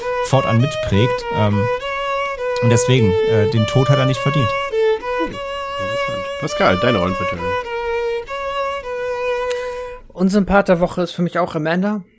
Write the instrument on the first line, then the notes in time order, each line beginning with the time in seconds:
violin
0.00 B4
0.30 C#5
0.59 D#5
0.92 B4
1.20 A#4
1.51 B4
1.80 C#5
2.37 B4
2.96 A4
3.56 D5
4.13 C#5
4.70 A4
5.00 B4
5.32 C#5
6.48 D5
7.06 C#5
7.37 B4
7.64 A#4
8.27 C#5
8.82 B4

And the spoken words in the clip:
fortan mitprägt. Ähm, und deswegen, äh, den Tod hat er nicht verdient. Hm, interessant. Pascal, deine Rollenverteilung. Unsympath der Woche ist für mich auch Amanda.